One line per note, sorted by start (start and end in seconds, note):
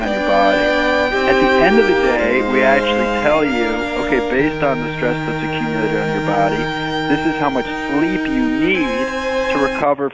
0.00 1.13 B3
0.00 1.11 D4
0.00 2.17 G5
0.06 1.10 D5
1.10 1.66 C4
1.10 3.30 D#4
1.10 2.16 G4
1.66 2.20 A#3
2.16 3.29 G#3
2.16 3.25 C5
2.16 4.36 F5
3.28 4.38 A#3
3.28 4.38 D4
3.28 8.74 A#4
4.38 7.65 D#3
4.38 9.83 D#4
4.38 8.74 G5
7.65 8.72 D#4
8.72 9.81 C4
8.72 9.84 C5
8.72 9.83 G#5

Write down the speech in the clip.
on your body. At the end of the day, we actually tell you, okay, based on the stress that's accumulated on your body, this is how much sleep you need to recover